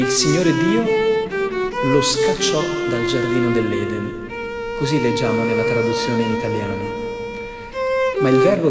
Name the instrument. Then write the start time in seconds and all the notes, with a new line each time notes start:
violin
0.00 G4
0.20 F#4
0.42 E4
0.84 A4
1.30 G4
1.51 F#4
1.71 B4
2.15 A4
2.38 G4
2.57 F4
4.28 A#4
7.73 C5
8.14 G4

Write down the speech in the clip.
il Signore Dio lo scacciò dal giardino dell'Eden. Così leggiamo nella traduzione in italiano. Ma il verbo